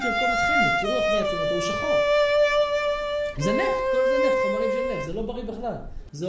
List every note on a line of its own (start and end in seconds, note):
0.00 0.84 F5
0.84 1.24 D#5
1.24 3.35 D5
3.40 5.09 C5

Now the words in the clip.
תרכובת כימית. תראו איך מייצרים אותו, הוא שחור. זה נפט, כל זה נפט, חומרים של נפט, זה לא בריא בכלל. זה